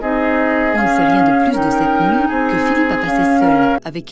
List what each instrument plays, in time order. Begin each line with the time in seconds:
0.00 bassoon C4, clarinet D#4, oboe G#4, flute D#5
0.74 clarinet C#4, bassoon C#4, flute F5
1.52 clarinet D#4, oboe A#4, flute G5
2.28 bassoon C4, oboe G#4, flute G#5
3.04 clarinet C#4, bassoon C#4, flute F5
3.40 oboe A#4